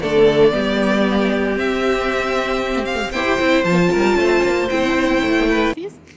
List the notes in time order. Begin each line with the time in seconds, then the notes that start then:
0.00 D3 A3 A4 D5
0.51 G3 B3 G4
1.54 C4 E5
2.85 F5
3.11 E4 G4 C5 G5
3.39 C4 E4
3.63 F3 F4 A5
3.91 G3 A#4
4.16 A3 C5
4.42 A#3
4.69 C4 E4 G5
5.22 A3
5.50 B4